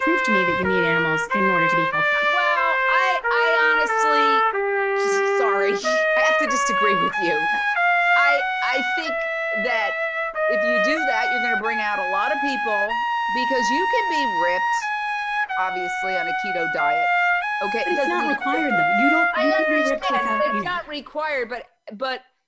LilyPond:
\new Staff \with { instrumentName = "trumpet" } { \time 4/4 \tempo 4 = 93 c''4 ais'4 c''4 d''4 | c''4 ais'4 a'4 g'4~ | g'4 dis''4 cis''4 gis''4 | f''4 fis''4 e''2 |
dis''4 fis''4 gis''2 | ais''2. gis''4 | fis''2 f''4 gis''4~ | gis''8 fis''8 f''4 dis''4 cis''4 | }